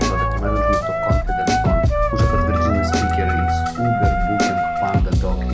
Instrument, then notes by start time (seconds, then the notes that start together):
flute
0.00 C#5
0.43 D5
0.81 E5
1.26 F#5
1.65 E5
1.89 D5
2.08 C#5
2.48 D5
2.69 E5
2.87 F#5
3.76 F5